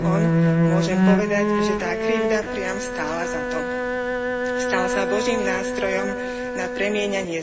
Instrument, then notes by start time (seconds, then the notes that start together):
cello
0.00 E3
0.89 F#3
1.19 G#3
1.81 A3
2.45 B3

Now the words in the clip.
on, môžem povedať, že tá krivda priam stála za to. Stal sa Božím nástrojom na premieňanie